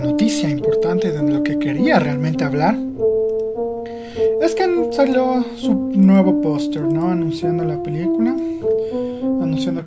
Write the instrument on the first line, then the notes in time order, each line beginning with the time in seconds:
tuba
0.00 D4
0.61 A3
1.18 D4
1.77 B3
2.34 C4
2.98 A3
3.55 A#3
4.15 A3
4.74 A#3
5.62 C4
6.21 D4
6.80 E4
7.42 F4
8.01 E4
8.62 A3
8.91 B3
9.21 C4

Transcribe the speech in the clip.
noticia importante de lo que quería realmente hablar, es que salió su nuevo póster, ¿no? Anunciando la película, anunciando